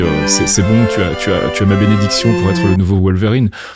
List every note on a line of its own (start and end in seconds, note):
0.00 0.55 G3
0.00 0.53 D4
0.00 0.53 B4
0.00 0.54 G5
0.53 1.08 A3
0.53 1.09 A4
0.53 1.11 C5
0.53 1.65 F5
1.08 1.63 B3
1.08 2.18 G4
1.08 1.65 D5
1.65 2.21 C4
1.65 2.76 C5
1.65 2.23 E5
2.18 2.76 F3
2.18 2.46 F4
2.18 2.76 A5
2.51 2.76 E4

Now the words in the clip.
euh, c'est c'est bon tu as tu as tu as ma bénédiction pour être le nouveau Wolverine